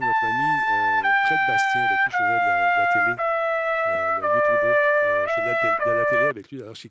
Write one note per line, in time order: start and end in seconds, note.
0.00 1.03 A5
1.03 2.08 G5
2.11 3.17 F5
3.17 4.21 E5
4.21 5.26 D5
5.26 5.78 E5
5.79 6.31 D5